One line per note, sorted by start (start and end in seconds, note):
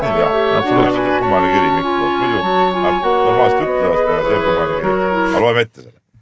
0.00 0.62 A3
0.00 0.30 A4
0.00 0.91 C#5
0.00 0.59 E5
0.31 0.61 G4
0.59 1.22 D4
0.59 1.81 F#4
0.59 0.89 F#5
0.92 1.21 B4
0.92 1.20 G#5
1.20 2.42 C#4
1.20 3.91 C#5
1.20 1.80 A5
1.81 2.41 F4
1.81 2.41 G#5
2.41 3.02 F#3
2.41 2.71 F#4
2.41 2.71 A5
2.72 3.00 F4
2.72 3.03 G#5
3.00 3.62 A#3
3.00 3.90 F#4
3.00 3.60 F#5
3.60 4.21 B3
3.60 4.20 D#5
3.92 4.05 G#4
3.92 4.82 B4
4.05 4.20 A4
4.21 4.81 E3
4.21 4.81 G#4
4.21 5.41 C#5
4.81 5.41 F#3
4.81 5.11 F#4
4.81 5.41 A#4
5.11 5.41 E4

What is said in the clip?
jaa, absoluutselt. see on kummaline kiri Mihkli poolt, muidu ajab normaalset juttu tavaliselt, aga see on kummaline kiri. aga loeme ette selle.